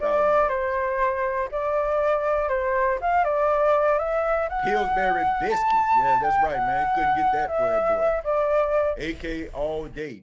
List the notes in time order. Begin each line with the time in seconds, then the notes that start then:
0.00 D5
0.48 C5
1.51 D5
2.48 C5
3.01 F5
3.24 D5
3.98 E5
4.49 F#5
5.49 A5
6.23 G5
6.52 F#5
7.47 E5
8.23 D5